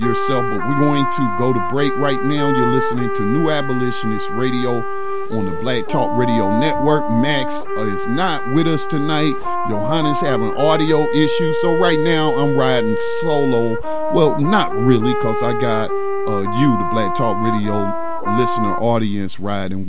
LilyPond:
\new Staff \with { instrumentName = "trombone" } { \time 4/4 \tempo 4 = 102 g'4 f'2 g'4 | a'4 g'2.~ | g'4 a'4 d'2~ | d'4 g'2. |
f'8 dis'8 f'8 g'8 gis'8 ais'4.~ | ais'2.~ ais'8 dis'8~ | dis'8 f'8 g'8 gis'4. g'4 | f'2 e'4 f'4 | }